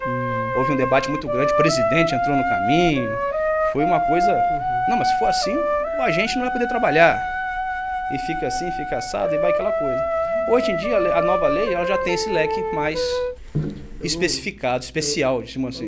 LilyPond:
\new Staff \with { instrumentName = "flute" } { \time 4/4 \tempo 4 = 144 c''2. d''4 | e''4 f''2 cis''4 | dis''4 f''2 fis''4~ | fis''4 d''4 e''4 fis''4~ |
fis''1~ | fis''2 d''4 e''4~ | e''2 d''2 | c''4 a'2 b'4 | }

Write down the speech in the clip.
Não. Houve um debate muito grande, o presidente entrou no caminho. Foi uma coisa. Não, mas se for assim, o agente não vai poder trabalhar. E fica assim, fica assado e vai aquela coisa. Hoje em dia, a nova lei ela já tem esse leque mais não- especificado, especial, tipo Eu assim.